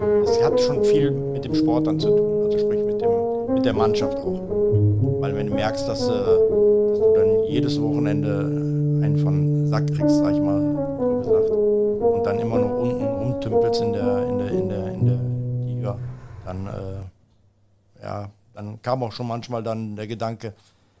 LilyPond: \new Staff \with { instrumentName = "tuba" } { \time 4/4 \tempo 4 = 120 gis8 ais8 b8 gis8 cis4 dis4 | gis2 ais4 c'8 gis8 | cis'8 fis8 gis8 gis,8 cis4 cis'4 | b8 a8 gis4 a4 d4~ |
d1 | d'4. cis'8 b8 a8 gis4 | ais4 b4 cis'4 ais4 | b4 fis4 b,2 | }